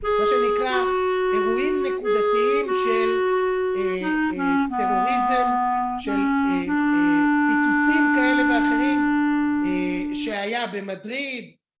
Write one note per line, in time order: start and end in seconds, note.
0.02 0.68 G#4
0.68 2.01 F#4
2.01 2.65 G#4
2.65 3.98 F#4
3.99 4.32 D#4
4.35 4.68 C#4
4.68 6.02 B3
6.03 6.65 C#4
6.65 10.31 D4